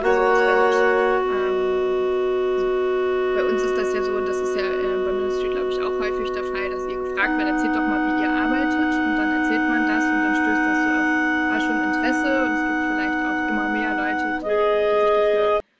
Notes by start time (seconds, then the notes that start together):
0.00 A#3 F#4 C#5 F#5
1.20 B3 B4 D#5
7.20 D#4 F#5
14.41 G#4 D#5